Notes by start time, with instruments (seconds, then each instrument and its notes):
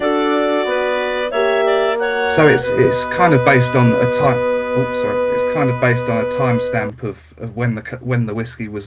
0.00 bassoon D4, horn F#4, clarinet A4 D5
0.64 bassoon B3, clarinet B4
1.31 bassoon A#3, horn G4, clarinet C#5 E5
1.65 clarinet D5
1.96 horn F#4, clarinet C#5 F#5
2.61 bassoon B3, clarinet B4 D#5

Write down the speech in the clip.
So it's it's kind of based on a time. Oops, sorry. It's kind of based on a timestamp of, of when the when the whiskey was